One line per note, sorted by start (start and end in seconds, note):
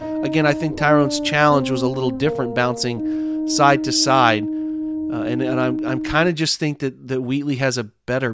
0.00 0.73 D#4
0.77 1.49 D4
1.49 2.23 C4
2.24 2.95 A#3
2.95 6.28 D#4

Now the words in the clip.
again, I think Tyrone's challenge was a little different, bouncing side to side. Uh, and and I'm I'm kind of just think that that Wheatley has a better